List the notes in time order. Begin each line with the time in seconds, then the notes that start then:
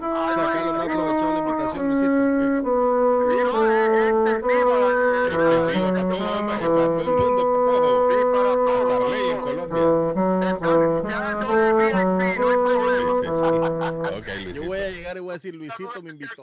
0.00 E4
0.86 D#4
1.75 C#4
2.63 B3
3.51 A3
4.41 B3
5.31 E3
5.72 F#3
6.17 G#3
6.59 E3
7.03 B3
9.69 E3
10.14 F#3
10.60 E3
11.02 G#3
11.46 A3
11.91 F#3
12.35 B3
13.24 E3